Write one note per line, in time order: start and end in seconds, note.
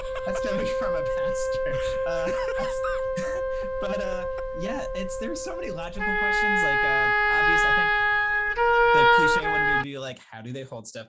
0.00 5.98 C5
5.98 8.56 G#4
8.56 9.42 A#4
9.42 9.84 G#4